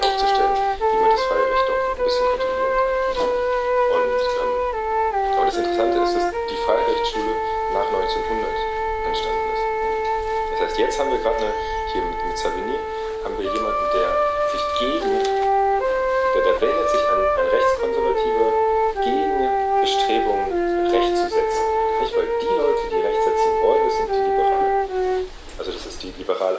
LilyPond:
\new Staff \with { instrumentName = "flute" } { \time 4/4 \tempo 4 = 76 g'4 a'8 c''4 b'8 c''4 | b'2 a'8 g'8 f'4 | ais'4 a'2.~ | a'1~ |
a'4 d''2 g'4 | c''4 d''4 c''8 ais'8 a'4 | g'2 f'4 a'4 | ais'4 a'4. g'4 fis'8 | }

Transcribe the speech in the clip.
aufzustellen, wie man das freie Recht auch ein bisschen kontrollieren kann. Und, ähm, aber das Interessante ist, dass die Freirechtsschule nach 1900 entstanden ist. Das heißt, jetzt haben wir gerade hier mit, mit Savigny, haben wir jemanden, der sich gegen, der, da wendet sich ein, ein Rechtskonservativer gegen Bestrebungen, Recht zu setzen. Nicht? Weil die Leute, die Recht setzen wollen, das sind die Liberalen. Also das ist die liberal